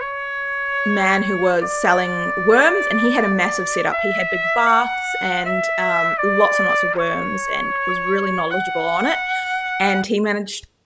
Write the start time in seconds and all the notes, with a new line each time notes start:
0.00 C#5
1.60 D5
3.91 E5
4.66 F#5
5.44 E5
6.17 D5
6.97 C#5
8.50 F#5